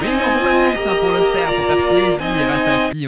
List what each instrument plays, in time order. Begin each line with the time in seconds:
0.00 cello C4, viola D#4, violin D#5 G#5
0.39 viola F4
0.74 cello A#3, viola G4, violin A#5
1.46 viola F4, violin D5
2.18 cello C4, viola D#4, violin D#5 G#5